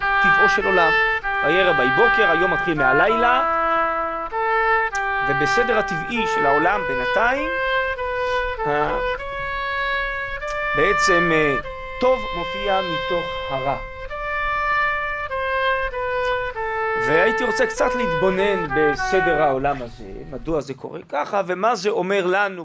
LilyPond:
\new Staff \with { instrumentName = "oboe" } { \time 4/4 \tempo 4 = 98 g'4 a'4 g'2~ | g'8 f'8 e'2 a'4 | g'2 a'4 b'4 | c''4 b'4 a'8 b'8 cis''4~ |
cis''4 d''2 c''4~ | c''2. d''4~ | d''4 c''4 b'4 a'4~ | a'4 b'4 a'8 g'8 fis'4 | }